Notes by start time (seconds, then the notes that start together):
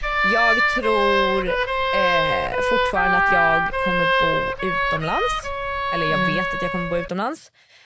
0.02 D5
0.81 C5
1.46 B4
1.66 C5
2.51 B4
2.94 G4
3.72 C5
4.58 C#5
5.00 D#5
5.43 C#5